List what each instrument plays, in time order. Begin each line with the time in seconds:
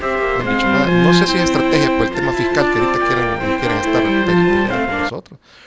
0.00 cello C4, viola G4, oboe C5, trumpet E5
0.18 cello A#3
0.42 cello G#3, viola C4, trumpet F5
0.63 cello G3
0.84 cello F3, viola F4, trumpet G#5
1.26 cello C4, viola E4, trumpet G5
2.10 viola F4, cello F4, trumpet A5
2.32 cello E4
2.56 cello D4, oboe D5
2.77 cello C4
2.99 cello A#3, trumpet G5
3.38 cello C4, viola E4, oboe C5
3.59 cello A#3, viola D4
3.82 cello A3, viola E4
4.06 cello G3
4.24 cello F3, viola F4, trumpet A5
4.47 cello G3
4.67 cello A3, viola C4, trumpet F5
4.88 cello A#3, viola D4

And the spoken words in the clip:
No han dicho nada. No sé si es estrategia por el tema fiscal, que ahorita quieren, no quieren estar peleados con nosotros,